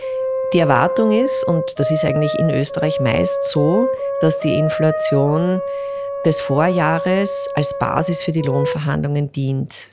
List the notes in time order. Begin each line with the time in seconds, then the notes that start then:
0.00 C5
1.76 D#5
2.66 C#5
3.53 C5
3.97 C#5
4.40 D#5
5.27 C#5
8.37 B4